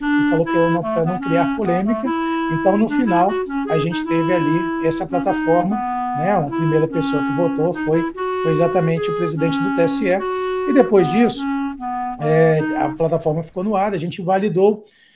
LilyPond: \new Staff \with { instrumentName = "clarinet" } { \time 4/4 \tempo 4 = 148 d'4 e'4 a8 b8 cis'4 | b8 a8 e'2 d'8 e'8 | fis'8 cis'8 gis'8 dis'8 e'2~ | e'8 cis'8 dis'4 b2 |
e'4 cis'2 dis'8 e'8 | fis'2 gis'4 cis'4~ | cis'4 fis'2 b4 | cis'4 b4 ais4 dis'4 | }